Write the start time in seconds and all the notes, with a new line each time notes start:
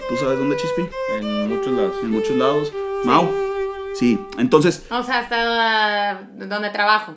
0.00 C5
0.27 B4
0.91 C5
1.21 D5
1.48 G4
2.11 A4
2.71 G4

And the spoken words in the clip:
¿Tú sabes dónde, Chispi? En muchos lados. En muchos lados. Mau. Sí, entonces... O sea, hasta donde trabajo.